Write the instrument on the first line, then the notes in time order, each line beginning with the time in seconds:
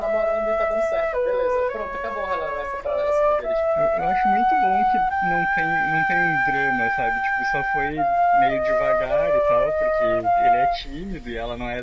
flute
0.00 E5
1.13 B4
1.69 C#5
2.85 D5
3.43 E5
3.99 F#5
5.09 G5
7.96 F5
8.49 D#5
9.08 D5
9.64 D#5
10.22 F5